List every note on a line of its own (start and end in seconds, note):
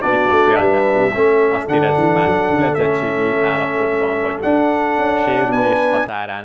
0.00 0.31 B3
0.00 1.10 D4
0.00 0.57 F#4
0.00 0.56 D5
0.31 0.58 A3
0.56 1.13 G3
0.56 1.13 B4
0.56 1.66 E5
1.14 1.67 A3
1.14 1.68 C#4
1.14 5.53 A4
1.67 1.95 D3
1.67 2.78 D4
1.67 2.74 F#5
1.97 2.24 E3
2.26 2.50 F#3
2.50 2.77 D3
2.74 4.42 A3
2.74 4.43 C#4
2.74 4.39 E5
4.42 6.08 D4
4.42 4.97 D4
4.42 5.51 F#5
4.97 5.52 C#4
5.51 6.07 B3
5.51 6.08 B4
5.51 6.07 G#5